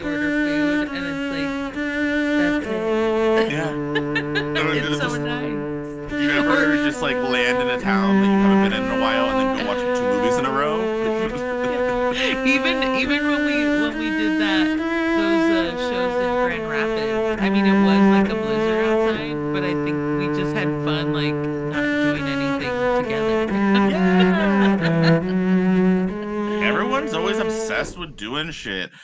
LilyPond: \new Staff \with { instrumentName = "cello" } { \time 4/4 \tempo 4 = 69 d'4 cis'4 d'4 a4 | d2. d'4 | b4 g4 c'4 b4 | a4 b4 c'4 d'4 |
dis'4 e'4 b4 a4 | g4 a4 d2~ | d4 d'8 cis'8 b8 a8 g8 fis8 | g8 e8 fis4 gis4 a4 | }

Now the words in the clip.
order food and it's like that's it. Yeah. It's so nice. Do you ever Or- just like land in a town that you haven't been in in a while and then go watch two movies in a row? yeah. even even when we when we did that those uh shows in Grand Rapids. I mean it was like a blizzard outside, but I think we just had fun like not doing anything together. yeah. Everyone's always obsessed with doing shit.